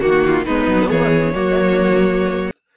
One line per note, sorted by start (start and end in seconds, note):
0.00 0.46 D#3
0.00 0.44 A#3
0.00 0.44 F#4
0.00 0.23 F#4
0.26 0.45 F4
0.45 0.67 G#3
0.45 1.34 B3
0.45 0.89 D#4
0.45 0.89 B4
0.67 0.88 F#3
0.89 1.33 E3
0.89 1.33 G#4
0.89 2.51 C#5
1.33 2.51 F#3
1.33 2.51 A#3
1.33 2.51 F#4